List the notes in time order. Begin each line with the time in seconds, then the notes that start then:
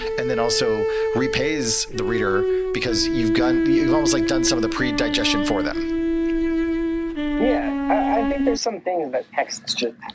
0.00 A4
1.93 F#4
2.87 E4
4.77 D4
5.73 E4
7.15 D4
7.62 C#4